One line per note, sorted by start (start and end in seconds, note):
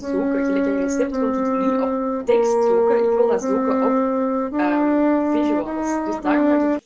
0.00 1.10 C#4
1.10 2.23 C4
2.26 3.40 A#3
3.40 4.51 C4
4.51 5.64 D4
5.64 6.21 D#4
6.23 6.79 D4